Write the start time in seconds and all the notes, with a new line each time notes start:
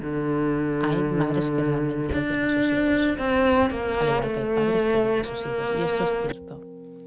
0.00 D3
2.12 D4
3.18 C4
3.70 A#3
4.22 A3
5.24 A#3